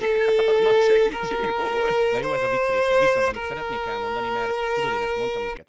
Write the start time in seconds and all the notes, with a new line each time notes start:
0.00 A4
1.11 A#4
2.22 C5
3.33 A#4